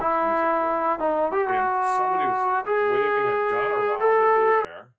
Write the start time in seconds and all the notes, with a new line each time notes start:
0.00 E4
0.99 D#4
1.31 G4
1.48 F#4
2.65 G#4
3.99 A4